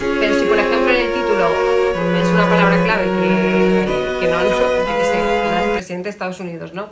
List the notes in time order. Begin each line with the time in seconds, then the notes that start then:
0.00 C#4 F4 G#4 C#5
0.46 C4
0.97 A#3 A#4
1.46 F#4
1.93 F3 G#4 B4
2.88 F#3 F#4 A#4
3.86 B3 B4 D#5
4.85 G#3 G#4 F5